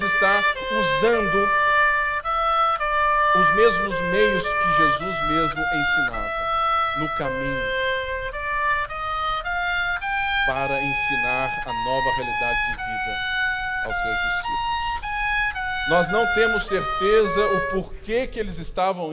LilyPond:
\new Staff \with { instrumentName = "oboe" } { \time 4/4 \tempo 4 = 108 d''4 c''4 d''2 | e''4 d''2 c''4 | d''4 e''4 f''4 e''4~ | e''4 c''2 d''4 |
dis''4 f''4 g''4 gis''4~ | gis''4 ais''4 gis''4 fis''4~ | fis''4 f''4 ais''4 gis''4 | fis''4 f''4 dis''4 cis''4 | }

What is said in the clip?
está usando os mesmos meios que Jesus mesmo ensinava no caminho para ensinar a nova realidade de vida aos seus discípulos. Nós não temos certeza o porquê que eles estavam